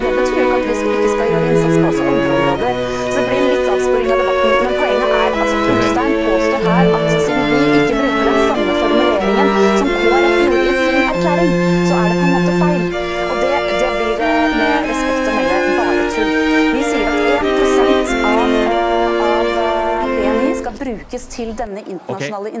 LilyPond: <<
  \new Staff \with { instrumentName = "violin" } { \time 4/4 \tempo 4 = 93 b'2. cis''4 | dis''2~ dis''16 cis''4 d''8.~ | d''16 e''4 cis''4 d''4 f''8.~ | f''16 e''4 d''4 e''4 f''8.~ |
f''16 g''4 a''2~ a''8. | f''2 g''4 gis''4~ | gis''4 g''4 f''4 dis''4 | f''8 dis''8 d''2 c''4 | }
  \new Staff \with { instrumentName = "violin" } { \time 4/4 fis'4 gis'2~ gis'8 ais'8 | b'2~ b'16 cis''4 b'8.~ | b'4~ b'16 a'2~ a'8.~ | a'8. g'8 f'4 ais'4 c''8.~ |
c''1 | d''2 ais'4 c''4~ | c''8 ais'2 gis'8 g'4 | f'1 | }
  \new Staff \with { instrumentName = "viola" } { \time 4/4 dis'2 e'2 | fis'1~ | fis'16 e'2 a4 d'8.~ | d'16 cis'4 d'4 g'4 f'8.~ |
f'8. e'8 f'2~ f'8.~ | f'2 dis'2 | f'4 dis'4 d'4 dis'4 | c'4 ais2 c'4 | }
  \new Staff \with { instrumentName = "cello" } { \time 4/4 b4 gis4 e4 cis4 | b,4~ b,16 b4 ais4 b8 a16~ | a16 gis4 a4 f8 e8 d8.~ | d16 a4 ais4 g4 a8.~ |
a16 c'4 f2~ f8. | ais2 dis'8 d'8 c'4 | d'4 dis'4 ais4 c'4 | a4 ais2 a4 | }
>>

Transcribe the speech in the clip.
det betyr jo ikke at vi ikke skal gjøre innsats på også andre områder. Så Det blir en litt avsporing av debatten. Men poenget er altså Ulstein påstår her at siden vi ikke bruker den samme formuleringen som KrF gjorde i sin erklæring, så er det på en måte feil. Og det, det blir eh, med respekt å melde bare tull. Vi sier at 1 av, uh, av eh, BNI skal brukes til denne internasjonale okay.